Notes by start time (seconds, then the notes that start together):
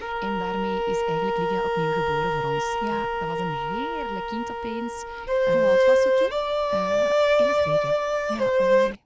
0.00 A#4
5.26 C5
6.31 D5
8.38 C5